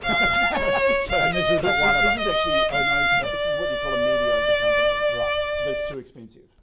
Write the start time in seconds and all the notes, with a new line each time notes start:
0.02 F5
0.53 C#5
1.09 F5
1.32 D#5
1.63 F5
2.17 D#5
2.71 F5
3.23 D5